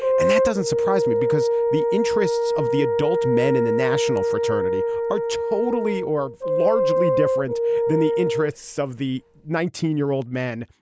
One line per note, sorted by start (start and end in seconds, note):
0.00 0.53 C5
0.54 6.38 A#4
6.40 7.46 C5
7.47 8.53 A#4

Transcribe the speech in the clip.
and that doesn't surprise me because the interests of the adult men in the national fraternity are totally or largely different than the interests of the 19 year old men